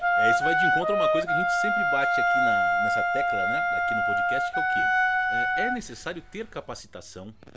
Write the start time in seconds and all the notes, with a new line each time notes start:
0.00 F5
0.40 F#5
0.81 D#5
1.26 F5
4.51 F#5